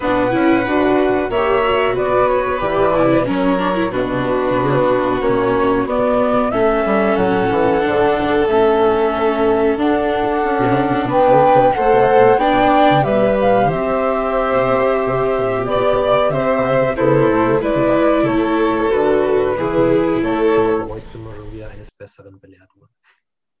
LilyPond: <<
  \new Staff \with { instrumentName = "flute" } { \time 4/4 \tempo 4 = 92 fis''2 e''4 d''8 cis''8 | d''4 cis''4 b'2 | cis''4 d''4 e''4 fis''4~ | fis''4 e''2 fis''4~ |
fis''4 g''4 fis''4 g''4 | e''8 f''8 e''2. | d''4 e''4 c''4 d''4 | cis''4 b'2 cis''4 | }
  \new Staff \with { instrumentName = "violin" } { \time 4/4 b'2 cis''4 b'4~ | b'4 ais'4 fis'2~ | fis'2 a'2~ | a'1~ |
a'4 b'4 c''4 d''4 | b'4 c''2. | d''4 c''4 e'4 b'4 | a'2 gis'4 a'4 | }
  \new Staff \with { instrumentName = "viola" } { \time 4/4 d'8 e'8 fis'4 g'8 fis'4. | g'8 e'8 cis'8 d'16 e'16 d'2 | cis'4 b4 cis'2 | d'4 cis'2 d'4~ |
d'2 a'4 d'4 | g'1~ | g'2 a'4 e'4~ | e'4 fis'4 e'2 | }
  \new Staff \with { instrumentName = "bassoon" } { \time 4/4 b8 cis'8 d'4 ais4 b4 | e4 fis4 b,4 b4 | ais4 b4 a8 g8 fis8 e8 | d4 a2 d'4 |
cis'4 b4 a4 b4 | g4 c'2. | b4 c'4 b8 a8 gis4 | a4 d4 e4 a4 | }
>>